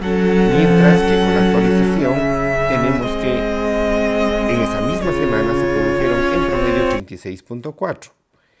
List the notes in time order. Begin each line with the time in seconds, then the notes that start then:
0.00 F#3 C#4 A4 F#5
0.53 F3
1.00 F#3
2.01 C#3 G#4 E5
3.01 G#3 C4 D#5
5.00 C#3 F4 C#5
6.04 C#4
6.50 C4